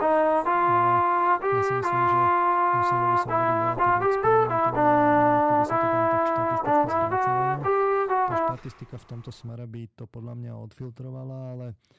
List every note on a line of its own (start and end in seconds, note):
0.00 0.45 D#4
0.45 1.40 F4
1.41 1.83 G4
1.83 3.26 F4
3.29 3.76 E4
3.79 4.01 F4
4.01 4.23 G4
4.23 4.46 A4
4.49 4.73 E4
4.75 5.68 D4
5.68 6.64 E4
6.65 6.87 D4
6.87 7.11 E4
7.11 7.58 F#4
7.64 8.08 G4
8.08 8.30 F#4
8.30 8.54 E4